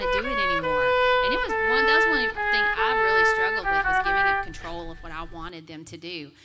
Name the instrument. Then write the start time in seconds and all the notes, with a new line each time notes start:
oboe
0.00 B4
0.23 C#5
0.62 B4
1.48 A4
2.35 G#4
2.77 A4
3.63 G4
3.83 F#4
4.03 G4